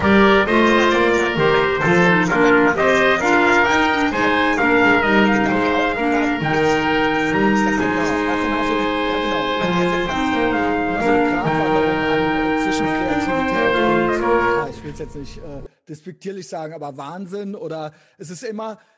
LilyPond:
<<
  \new Staff \with { instrumentName = "trumpet" } { \time 4/4 \tempo 4 = 131 d''4 dis''4 d''4 c''4~ | c''4 ais'4 dis''4 f''4 | g''4 gis''4 f''4 dis''8 f''8~ | f''2 g''2 |
ais''4 gis''2.~ | gis''2 g''4 f''4~ | f''4 g''2.~ | g''2 f''8. dis''16 cis''4 | }
  \new Staff \with { instrumentName = "oboe" } { \time 4/4 ais'4 c''4. ais'4. | a'4 f'4 c''4 ais'4~ | ais'4 c''4 ais'2 | c''4 ais'2.~ |
ais'4 c''2.~ | c''1 | ais'1~ | ais'4 c''2 ais'4 | }
  \new Staff \with { instrumentName = "clarinet" } { \time 4/4 g'4 f'2 g'4 | f'8 dis'8 d'4 g'4 f'4 | dis'8 d'8 dis'4 d'4 dis'4~ | dis'4 d'4 dis'2~ |
dis'1~ | dis'4 f'4 dis'2 | d'4 dis'2.~ | dis'2 f'2 | }
  \new Staff \with { instrumentName = "double bass" } { \time 4/4 g4 a4 ais4 dis4 | f4 ais4 c'4 d'4 | dis'4 gis4 ais8 gis8 g4 | gis4 ais4 dis2 |
g4 gis2.~ | gis4 f4 c'8 ais8 gis4 | ais4 dis2. | dis'8 d'8 c'8 ais8 a4 ais4 | }
>>